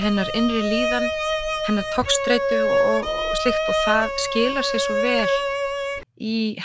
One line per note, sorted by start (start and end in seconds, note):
0.00 2.00 D#5
2.05 3.02 C#5
3.02 4.00 D#5
4.00 6.00 C#5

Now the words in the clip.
hennar innri líðan hennar tókstreitu og, og, og slikt og það skilar sér svo vel í